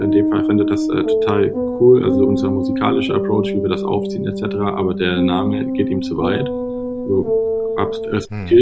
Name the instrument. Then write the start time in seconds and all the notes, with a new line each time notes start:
tuba
0.00 D#4
1.03 A3
1.53 B3
2.06 C4
3.07 G3
5.14 C4
6.20 B3
7.23 A3